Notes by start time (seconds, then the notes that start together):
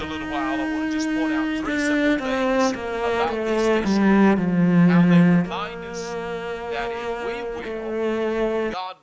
0.00 D#4
1.65 D4
2.19 C4
2.74 A#3
3.28 A3
3.84 G3
4.37 F3
5.44 A#3
7.63 A3